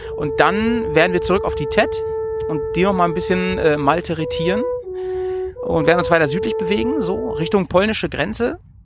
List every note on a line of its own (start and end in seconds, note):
0.00 4.14 A4
4.16 4.82 B4
4.82 5.51 F#4
5.55 6.21 B4
6.21 7.59 A4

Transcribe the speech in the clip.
und dann werden wir zurück auf die TED und die nochmal ein bisschen äh, malteretieren und werden uns weiter südlich bewegen, so Richtung polnische Grenze